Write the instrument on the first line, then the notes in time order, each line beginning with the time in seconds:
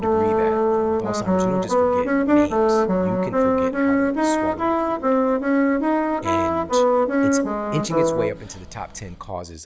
bassoon
0.00 A3
1.03 G#3
1.25 F#3
1.67 B3
2.04 C#4
2.27 D4
2.50 A3
2.87 F#3
3.31 C4
3.71 C#4
4.15 D#4
4.58 E4
5.01 C4
5.40 C#4
5.80 D#4
6.24 E4
6.68 B3
7.07 C#4
7.44 G#3
7.89 E3